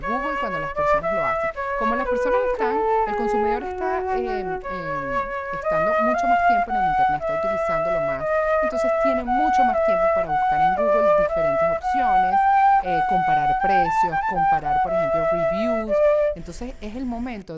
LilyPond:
\new Staff \with { instrumentName = "flute" } { \time 4/4 \tempo 4 = 117 cis''4. d''8 e''4 cis''4 | b'4 a'4 gis'4 fis'4~ | fis'4 cis''2 dis''4 | f''4 fis''4 e''2 |
dis''4 e''4 fis''4 e''4 | fis''4 d''4 e''4 fis''4 | g''4 fis''4. g''8 a''8 g''16 a''16 | g''8 fis''8 e''2 d''4 | }